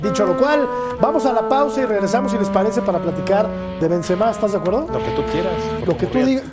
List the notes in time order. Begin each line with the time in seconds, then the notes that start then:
0.02 C4
0.48 B3
0.97 A3
1.94 G3
2.90 F#3
3.88 G#3
4.86 A3